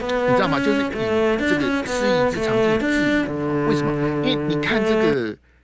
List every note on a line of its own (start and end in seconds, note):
0.00 0.44 B3
0.44 0.91 C#4
0.94 1.39 A3
1.39 1.61 D4
1.61 1.84 C#4
1.86 2.33 B3
2.35 2.80 A3
2.80 3.26 D4
3.26 4.67 D3
4.68 5.13 A3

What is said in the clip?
你知道吗？就是以这个师夷之长技制夷哈，为什么？因为你看这个。